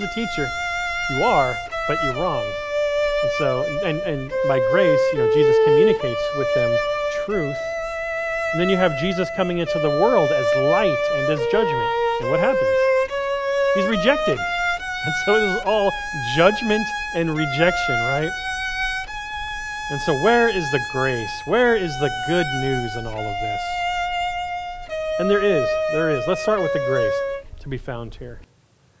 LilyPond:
\new Staff \with { instrumentName = "violin" } { \time 4/4 \tempo 4 = 70 f''2 e''8 d''4.~ | d''4 c''4 a'4 d''4~ | d''8 e''2~ e''8. d''8.~ | d''4~ d''16 ais'4 c''4 cis''8.~ |
cis''16 dis''8 f''8 fis''4 gis''4.~ gis''16~ | gis''16 f''4 fis''4 gis''4.~ gis''16~ | gis''4~ gis''16 fis''4.~ fis''16 f''4~ | f''4 dis''2 cis''4 | }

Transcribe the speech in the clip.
the teacher. You are, but you're wrong. And so, and, and by grace, you know, Jesus communicates with them truth. And then you have Jesus coming into the world as light and as judgment. And what happens? He's rejected. And so it is all judgment and rejection, right? And so, where is the grace? Where is the good news in all of this? And there is, there is. Let's start with the grace to be found here.